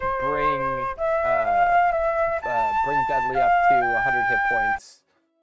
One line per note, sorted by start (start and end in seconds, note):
0.00 0.96 C5
0.97 1.44 E5
1.44 1.91 F5
1.91 2.39 E5
2.41 3.34 A5
3.34 3.81 F5
3.81 4.77 G5